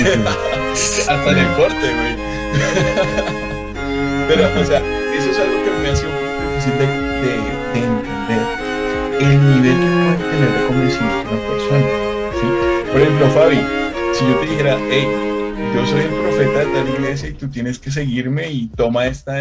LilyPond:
<<
  \new Staff \with { instrumentName = "violin" } { \time 4/4 \tempo 4 = 112 dis''2 f''4 g''4 | gis''2. f''4~ | f''8. fis''16 gis''4. fis''8 f''4~ | f''2. fis''4~ |
fis''4 f''8 fis''8 gis''4 fis''4 | f''4 dis''2 cis''4 | dis''4 f''4 cis''4 c''4~ | c''4 ais'4 c''4 ais'8 c''16 cis''16 | }
  \new Staff \with { instrumentName = "violin" } { \time 4/4 c''2 cis''8 c''8 ais'4 | c''2. gis'4~ | gis'1~ | gis'2. ais'4 |
gis'2 cis''4 gis'4~ | gis'8 ais'8 c''2 ais'4 | gis'2 ais'4 dis'4~ | dis'2 gis'2 | }
  \new Staff \with { instrumentName = "viola" } { \time 4/4 gis'2. dis'4~ | dis'2. cis'4~ | cis'4 dis'8 cis'8 dis'4 cis'4~ | cis'1 |
dis'4 cis'8 dis'8 f'4 dis'4 | f'8 g'8 gis'2 f'4 | dis'4 cis'8 dis'8 f'8 g'8 gis'4~ | gis'4 dis'2 f'8 cis'8 | }
  \new Staff \with { instrumentName = "cello" } { \time 4/4 gis8 ais8 c'8 gis8 cis'4 dis'4 | gis2. cis4 | cis'4 c'2 cis'4 | cis4 cis'4 b4 ais4 |
c'4 cis'4 f4 c'4 | cis'4 gis2 ais4 | c'4 cis'4 ais4 gis4~ | gis4 g4 gis4 cis'8 ais8 | }
>>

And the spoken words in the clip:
Hasta en el corte, güey. Pero, o sea, eso es algo que me ha sido un poquito difícil de, de, de entender. El nivel que puede tener de convencimiento una persona, ¿sí? Por ejemplo, Fabi, si yo te dijera, hey, yo soy el profeta de tal iglesia y tú tienes que seguirme y toma esta